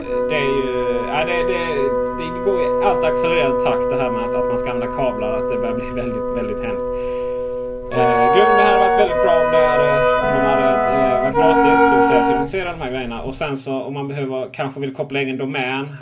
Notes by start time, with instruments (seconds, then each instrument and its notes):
0.00 bassoon B3, clarinet F#4, oboe B4, flute D#5
7.90 bassoon A#3, oboe C#5, flute F#5
9.06 bassoon B3, oboe B4, flute D#5
10.18 bassoon G#3, clarinet B3, flute E5
11.33 bassoon A#3, clarinet C#4, oboe A#4, flute F#5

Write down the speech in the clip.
det är ju... Ja, det, det, det, går i allt accelererad takt det här med att, att man ska använda kablar. Att det börjar bli väldigt, väldigt hemskt. Eh, grunden hade varit väldigt bra om, det hade, eh, om de hade eh, varit gratis. Det vill säga synkronisera de här grejerna. Och sen så om man behöver, kanske vill koppla egen domän.